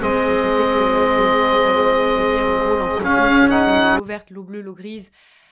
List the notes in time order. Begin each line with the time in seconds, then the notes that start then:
0.00 G#3 C4 G#4 D#5
3.01 C#4 F5
3.49 D#4 F#5